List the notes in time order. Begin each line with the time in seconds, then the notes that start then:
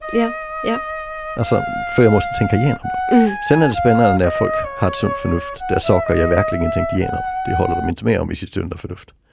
0.01 D#5
1.39 F5
2.81 F#5
3.25 G#5
3.73 F5
4.21 D#5
4.64 C#5
5.57 F#5
5.83 E5
6.04 D#5
6.51 E5
6.99 F#5